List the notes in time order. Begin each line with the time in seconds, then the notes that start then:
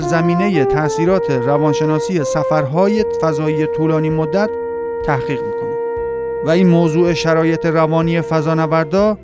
0.00 F4
0.52 G4
0.81 A4
1.08 A#4
2.16 C5
2.72 A#4